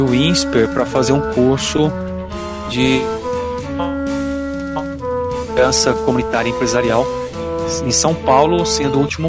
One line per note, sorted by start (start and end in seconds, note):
0.00 0.90 C#4
0.90 1.35 A3
1.35 1.81 G#3
1.81 2.27 F#3
2.28 2.74 G#3
2.74 3.19 A3
3.20 3.62 B3
3.62 4.98 C#4
4.99 5.45 B3
5.46 6.36 A3
6.36 7.27 B3
7.31 8.21 E3
8.21 9.09 A3